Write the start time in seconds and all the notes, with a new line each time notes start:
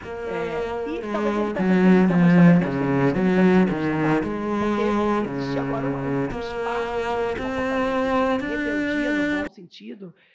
0.03 A#3
1.02 G#3
1.58 F#3
2.08 F3
2.64 C#3
3.14 F#3
3.70 D#3
4.23 G#3
5.25 C#3
6.31 A#3
7.38 C4
8.40 D4